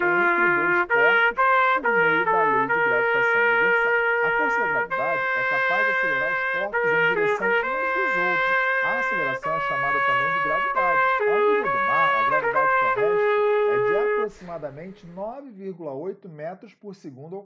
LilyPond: \new Staff \with { instrumentName = "trumpet" } { \time 4/4 \tempo 4 = 134 f'2 ais'4 c''4 | ais'4 a'4 ais'2~ | ais'2. c''4~ | c''2. ais'4 |
gis'8 ais'8 c''2.~ | c''4 cis''2. | c''4 gis'4 cis''4. c''16 ais'16 | c''4 gis'2. | }